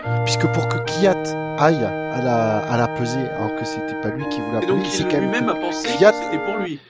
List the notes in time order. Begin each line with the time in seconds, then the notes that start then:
0.00 A#2 D4 A#4 F5
0.85 D#3 D#4 G5
3.35 D#4
4.18 D4 F4 G#5
5.00 D#4 G5
5.84 A#3 D4 F5
6.25 G#4